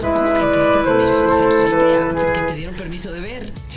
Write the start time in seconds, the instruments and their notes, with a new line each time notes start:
0.00 bassoon G#3, clarinet E4, oboe B4, flute E5
0.41 flute D5
0.84 bassoon A3, flute C5
1.29 oboe A4
1.69 bassoon E3, flute B4
2.14 oboe G#4